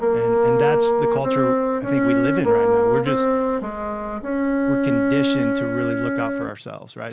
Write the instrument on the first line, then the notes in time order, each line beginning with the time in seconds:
bassoon
0.00 A#3
1.22 C4
1.82 C#4
2.44 A#3
3.04 C4
3.61 G#3
4.22 C#4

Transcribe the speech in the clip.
And, and that's the culture I think we live in right now. We're just we're conditioned to really look out for ourselves, right?